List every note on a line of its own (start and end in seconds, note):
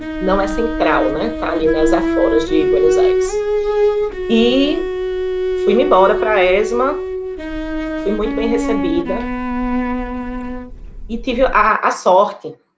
0.00 1.64 D#4
1.65 2.47 E4
2.47 3.28 F#4
3.28 4.10 G#4
4.12 7.37 F#4
7.37 8.19 D#4
8.23 9.04 C#4
9.04 10.68 B3